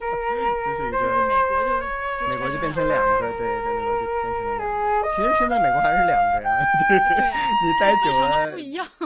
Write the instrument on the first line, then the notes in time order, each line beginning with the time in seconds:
flute
0.01 A#4
0.92 C5
1.80 C#5
2.75 C5
3.21 A#4
4.58 G#4
5.03 D#5
5.49 F5
6.43 G5
7.31 A#5